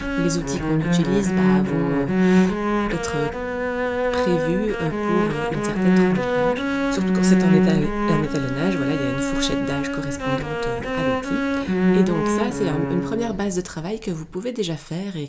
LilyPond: \new Staff \with { instrumentName = "cello" } { \time 4/4 \tempo 4 = 144 cis'4 cis8 dis8 f8 cis8 fis4 | cis4 fis4 gis4 ais4 | b2.~ b16 ais8 gis16~ | gis8. ais8 gis8 fis4 b4 cis'16~ |
cis'8. fis2 gis4 cis'16~ | cis'1~ | cis'8 c'8 ais4 c'4 cis'4 | fis4 gis4 cis2 | }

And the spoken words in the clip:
les outils qu'on utilise bah, vont être prévu euh, pour euh, une certaine tranche d'âge. Surtout quand c'est un, étalonnage, voilà, il y a une fourchette d'âge correspondante euh, à l'outil. Et donc ça, c'est une première base de travail que vous pouvez déjà faire et